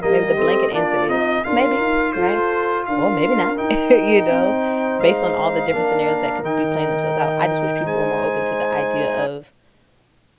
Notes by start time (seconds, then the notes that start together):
0.00 G3 A#3 G4 D#5
0.35 A3 C4
0.71 A#3 D4 F4 D5
1.08 C4 D#4 D#5
1.44 D4 F4 A#4 F5
1.78 D#4
2.12 F4 A4 C5
2.85 D4 A#4 F5
3.56 D#4 G5
4.29 C4 C5
4.99 G#3 F5
5.71 A#3 D4 A#4
6.42 D#3 D#4 G5
7.84 G#3 C5 G#5